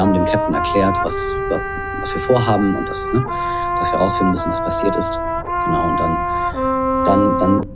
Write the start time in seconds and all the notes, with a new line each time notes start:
0.00 D#4
0.52 F4
1.08 G4
3.27 F4
4.36 E4
5.45 F4
6.54 C4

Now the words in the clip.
haben dem Captain erklärt, was, was wir vorhaben und das, ne, dass wir herausfinden müssen, was passiert ist. Genau und dann, dann, dann